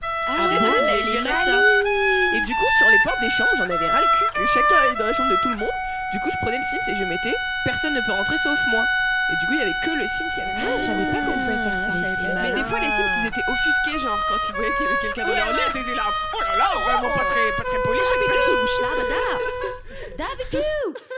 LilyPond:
\new Staff \with { instrumentName = "oboe" } { \time 4/4 \tempo 4 = 97 e''2 fis''4 gis''4 | a''4 fis''4 e''4 d''4 | e''4 fis''2.~ | fis''1~ |
fis''1~ | fis''8 gis''4 fis''4 dis''4 cis''8~ | cis''8 fis''8 e''8 dis''4 e''8 dis''8 cis''8~ | cis''8 b'2.~ b'8 | }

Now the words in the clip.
Ah ouais, ouais, bon, mais est gérais ça. Et du coup, sur les portes des chambres, j'en avais ras le cul que chacun aille dans la chambre de tout le monde. Du coup, je prenais le Sims et je mettais personne ne peut rentrer sauf moi. Et du coup, il y avait que le Sim qui avait. Ah, je savais pas qu'on pouvait faire ça. Mais c'est Mais des fois, les Sims, ils étaient offusqués, genre, quand ils voyaient qu'il y avait quelqu'un dans Ouais, leur lit, ouais. ils étaient là, oh là là, vraiment pas très, pas très poli, personne. Schlabada. Dabidou.